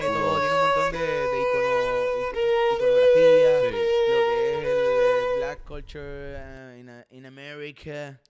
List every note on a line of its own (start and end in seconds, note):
0.00 0.92 C#5
0.94 2.32 B4
2.34 2.79 A#4
2.79 3.71 B4
3.71 4.63 A#4
4.63 5.55 B4